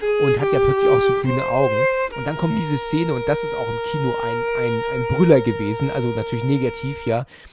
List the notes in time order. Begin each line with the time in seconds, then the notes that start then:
0.00 G#4
0.39 G4
1.25 C5
2.10 A#4